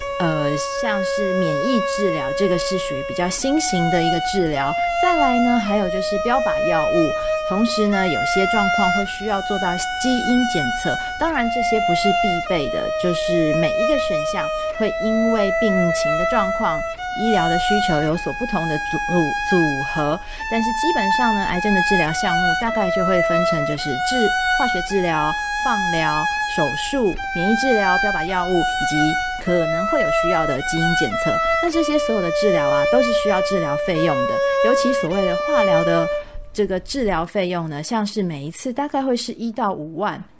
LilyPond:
\new Staff \with { instrumentName = "violin" } { \time 4/4 \tempo 4 = 53 cis''2. fis''4 | f''4 dis''2 f''4 | fis''2 f''4 dis''4~ | dis''4 e''2 fis''4 |
gis''2 a''4 gis''8 fis''8 | e''4 fis''4 gis''2 | g''4 fis''4 e''4 fis''8 e''8 | d''2 cis''4 d''4 | }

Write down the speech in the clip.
呃，像是免疫治疗，这个是属于比较新型的一个治疗。再来呢，还有就是标靶药物，同时呢，有些状况会需要做到基因检测。当然，这些不是必备的，就是每一个选项会因为病情的状况。医疗的需求有所不同的组组合，但是基本上呢，癌症的治疗项目大概就会分成就是治化学治疗、放疗、手术、免疫治疗、标靶药物，以及可能会有需要的基因检测。那这些所有的治疗啊，都是需要治疗费用的。尤其所谓的化疗的这个治疗费用呢，像是每一次大概会是一到五万，